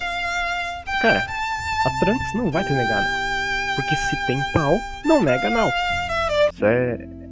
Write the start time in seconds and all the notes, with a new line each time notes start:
0.00 F5
0.86 G5
1.27 A5
2.52 G5
5.03 A5
5.27 F5
6.08 E5
6.28 D5